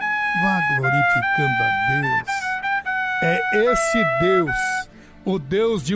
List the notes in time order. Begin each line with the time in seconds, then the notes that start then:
0.00 G#5
0.82 F5
1.21 G5
2.02 A5
2.26 G5
2.41 F#5
2.62 G5
2.85 F#5
3.65 E5
4.46 F#5